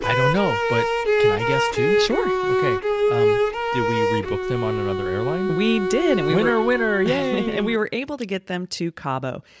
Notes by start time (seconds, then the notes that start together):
0.02 B4
0.34 A#4
1.05 G#4
1.38 A#4
1.74 G#4
2.10 F#4
2.82 G#4
3.52 A#4
4.24 F#4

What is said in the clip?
I don't know, but can I guess too? Sure. Okay. Um, did we rebook them on another airline? We did, and we winner, were winner, yay! and we were able to get them to Cabo.